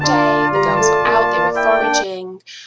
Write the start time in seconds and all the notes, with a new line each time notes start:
0.00 D4 F4 D5 A5
0.51 G3 A#5
0.76 A3 A5
1.05 A#3
1.54 E4 G5
1.80 D4